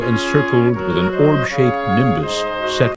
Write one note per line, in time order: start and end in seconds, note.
0.00 0.74 C#4
0.00 0.74 F4
0.00 0.71 G#4
0.00 1.10 C#5
0.74 1.48 F#3
0.74 1.49 F#4
0.74 1.11 A#4
1.11 1.48 C5
1.11 1.49 D#5
1.48 2.23 C#3
1.48 2.58 G#4
1.48 2.21 C#5
1.48 2.23 F5
2.21 2.95 G#2
2.21 2.95 C5
2.21 2.95 D#5
2.58 2.95 F#4